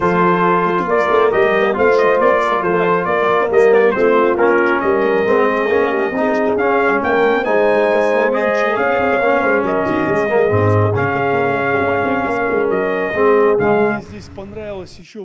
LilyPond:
<<
  \new Staff \with { instrumentName = "trumpet" } { \time 4/4 \tempo 4 = 137 c''2 d''4 dis''4 | f''8 dis''8 d''4 c''4 d''4 | dis''8 d''8 c''4 ais'4 dis''4~ | dis''2. f''4 |
g''4 gis''2 dis''4 | f''2 dis''2~ | dis''4 f''2.~ | f''4 dis''2 f''4 | }
  \new Staff \with { instrumentName = "horn" } { \time 4/4 a'2 ais'2 | c''4. ais'8 a'4 ais'4~ | ais'4 f'2 ais'4~ | ais'8 gis'4 g'8 gis'2 |
ais'4 c''2. | cis''4. c''8 ais'8 fis'8 gis'4~ | gis'1 | ais'2 gis'2 | }
  \new Staff \with { instrumentName = "trombone" } { \time 4/4 f'2. g'4 | f'1 | ais4 c'4 cis'2 | c'4 cis'4 dis'4 cis'4~ |
cis'4 dis'2 gis'4~ | gis'4 cis'2~ cis'8 ais8 | c'4 cis'2.~ | cis'2 c'4 gis4 | }
  \new Staff \with { instrumentName = "tuba" } { \time 4/4 f2 ais8 a8 g4 | a4 ais4 f4 ais4 | g4 a4 ais4 g4 | gis4 ais4 c'4 cis'4 |
ais4 gis2. | cis'8 c'8 ais8 gis8 fis8 dis8 gis4 | gis,4 cis2 cis'8 c'8 | ais8 gis8 fis4 gis4 cis4 | }
>>